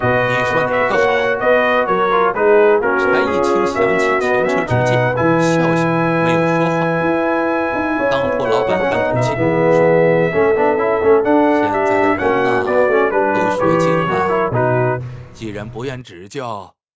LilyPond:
<<
  \new Staff \with { instrumentName = "trumpet" } { \time 4/4 \tempo 4 = 128 dis''4. e''8 fis''4 dis''4 | cis''4 b'4 ais'4 gis'4 | e''4 dis''8 e''8 fis''4 gis''4~ | gis''1~ |
gis''2 fis''4. e''8~ | e''1 | fis''4 e''4 fis''4 d''4 | b'4 cis''2 b'4 | }
  \new Staff \with { instrumentName = "horn" } { \time 4/4 b'2 cis''4 b'4 | ais'4 gis'4 fis'4 f'4 | fis'2 b'2~ | b'1~ |
b'4 cis''2~ cis''8 b'16 a'16 | gis'2 a'2~ | a'4 g'4 fis'2 | b'2 ais'4 fis'4 | }
  \new Staff \with { instrumentName = "trombone" } { \time 4/4 fis'1~ | fis'8 f'8 dis'4 cis'2~ | cis'4 b8 cis'8 dis'4 e'4~ | e'1~ |
e'2~ e'8 dis'16 cis'16 dis'4 | b2 cis'8 d'8 e'8 cis'8 | d'2 cis'4 b8 cis'8 | d'4 g'4 fis'8 e'8 dis'4 | }
  \new Staff \with { instrumentName = "tuba" } { \time 4/4 b,4 b4 ais4 b4 | fis4 gis4 ais8 b8 cis'4 | ais4 b4 b,4 e4~ | e2. e'4~ |
e'8 dis'8 cis'8 b8 a8 fis8 b8 b,8 | e2 a8 b8 cis'8 a8 | d'2 ais4 b8 a8 | g8 fis8 e4 fis4 b,4 | }
>>